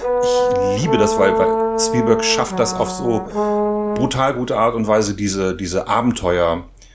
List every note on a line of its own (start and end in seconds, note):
0.00 0.82 B3
0.83 2.47 A3
2.47 3.30 F#3
3.30 4.12 G#3